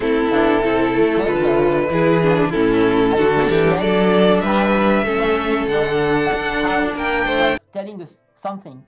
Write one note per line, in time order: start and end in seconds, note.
0.00 0.28 A3
0.00 0.31 C4
0.00 0.64 E4
0.00 1.24 A4
0.29 0.61 B3
0.29 0.62 D4
0.62 0.94 C4
0.62 1.23 E4
0.62 1.90 A4
0.94 1.26 A3
1.23 1.89 D3
1.23 1.87 F4
1.23 2.51 B4
1.89 2.52 E3
1.89 2.21 E4
1.89 2.49 G#4
2.22 2.52 D4
2.49 3.15 C#4
2.49 3.12 E4
2.49 3.77 A4
2.56 3.16 A2
3.16 3.47 D3
3.16 5.06 D4
3.16 3.49 F#4
3.49 3.78 E3
3.49 3.81 G4
3.78 4.41 F#3
3.78 4.43 A4
3.78 4.40 D5
4.40 5.03 G3
4.40 5.05 B4
4.40 5.66 E5
5.03 5.66 A3
5.03 5.69 C#4
5.03 6.94 A4
5.66 6.30 D3
5.66 7.58 D4
5.66 6.94 F#5
6.33 6.94 D4
6.94 7.25 A#3
6.94 7.25 A#4
6.94 7.58 G5
7.25 7.57 A3
7.25 7.56 C5